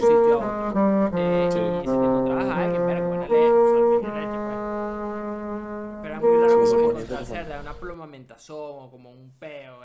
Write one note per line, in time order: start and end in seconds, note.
0.00 0.37 A#3
0.39 0.73 G#3
0.73 1.09 G3
1.11 1.83 F3
1.83 2.53 C3
2.53 3.26 F3
3.28 4.00 A#3
4.00 6.20 G#3
6.20 6.93 A#3